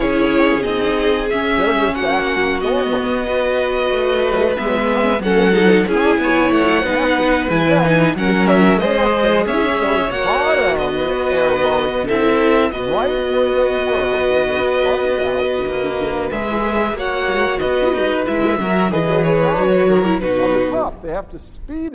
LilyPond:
<<
  \new Staff \with { instrumentName = "violin" } { \time 4/4 \tempo 4 = 92 cis''4 dis''4 e''4 fis''4 | dis''2. e''4 | fis''4 gis''4 fis''4. gis''8~ | gis''8 fis''8 e''8 dis''4 e''4 fis''8~ |
fis''8 dis''2 e''4 dis''8~ | dis''1~ | dis''4 e''4 fis''4 dis''4 | e''4 dis''8 cis''4. b'4 | }
  \new Staff \with { instrumentName = "violin" } { \time 4/4 gis'2. fis'4~ | fis'4 b'2. | a'4 gis'8 cis''4 b'4.~ | b'8 ais'4 c''4 cis''4.~ |
cis''8 b'2 a'4 b'8~ | b'1~ | b'2 cis''4 b'4~ | b'8 ais'8 b'4. ais'8 fis'4 | }
  \new Staff \with { instrumentName = "viola" } { \time 4/4 e'4 dis'4 cis'2 | b4 fis'2 b4 | cis'8 dis'8 e'4. dis'4 e'8 | dis'8 cis'4 gis'2 fis'8~ |
fis'2~ fis'8 e'4 fis'8~ | fis'1~ | fis'4 gis'4 fis'2 | e'8 fis'8 gis'4 fis'8. e'16 dis'4 | }
  \new Staff \with { instrumentName = "cello" } { \time 4/4 cis'4 c'4 cis'4 ais4 | b2 a4 gis4 | fis4 cis'8 b8 a8 b4 e8~ | e8 fis4 gis4 cis'4 ais8~ |
ais8 b2 c'4 b8~ | b1 | ais4 gis4 ais4 b8 dis'8 | gis8 fis8 e4 fis4 b,4 | }
>>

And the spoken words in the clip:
of the wing, they're just acting normally. But if they're coming over the top of the wing, they have to speed up because they have to meet those bottom air molecules right where they were when they started out in the beginning of the wind. So you can see wing, they go faster on the top. They have to speed